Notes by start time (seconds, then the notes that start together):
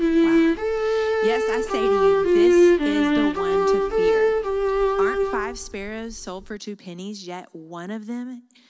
0.00 E4
0.57 A4
1.69 G4
2.24 F4
2.78 D4
3.34 G4
3.90 A4
4.42 G4